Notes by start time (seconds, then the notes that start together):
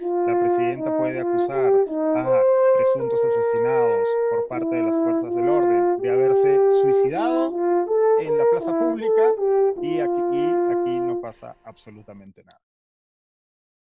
0.00 F4
0.75 D#4
1.13 F4
1.51 G4
1.86 D#4
2.24 C5
2.99 A#4
4.52 E4
5.26 F4
5.98 G4
7.13 E4
7.50 F4
7.86 A4
8.26 A#4
8.60 E4
9.00 A4
9.37 G4
9.76 F4